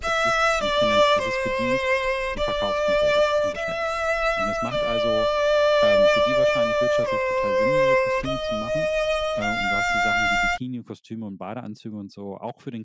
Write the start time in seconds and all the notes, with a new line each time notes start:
0.02 E5
0.60 D5
1.18 C5
2.36 D5
3.55 E5
4.71 D5
7.05 C5
8.24 D#5
9.41 F5